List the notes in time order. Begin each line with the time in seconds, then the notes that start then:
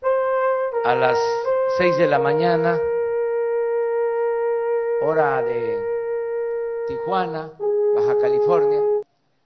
0.02 C5
0.72 A#4
1.45 C5
2.14 A#4
7.59 G#4